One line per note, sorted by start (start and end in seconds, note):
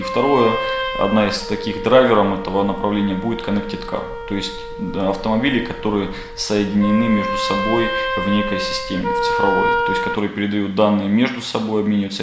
0.00 1.38 C5
1.38 6.76 A#4
6.79 9.03 C5
9.03 10.16 A#4